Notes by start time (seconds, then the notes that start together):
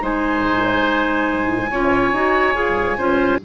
0.00 G#3 D#4 C5 G#5
1.70 C#4 F4 C#5
2.12 D#4 F#4
2.54 F4 G#4
2.97 C#4 F4 C5